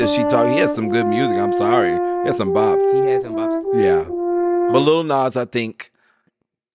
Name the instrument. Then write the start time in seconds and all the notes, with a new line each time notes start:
horn
0.00 D4
0.81 F4
2.42 G4
3.24 E4
3.63 G4
4.08 F4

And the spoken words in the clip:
that she talked. He has some good music. I'm sorry. He has some bops. He has some bops. Yeah. But Lil Nas, I think,